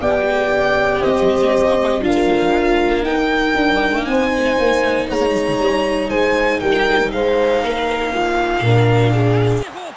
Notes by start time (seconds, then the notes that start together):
0.00 B3 G4 D5 G5
1.00 C4 C5 D#5
2.00 D4 F4 A#4 F5
3.01 D#4 G5
3.55 D4
4.05 C4 C5 G#5
4.58 A#3
5.08 G#3 C#5 A#5
5.58 G3
6.09 G#3 C5 G#5
6.60 G3 A#4 G5
7.11 G#3 C5 F5
7.63 A#3 A#4
8.13 F4
8.60 A#2 D4 A#4
9.13 G#4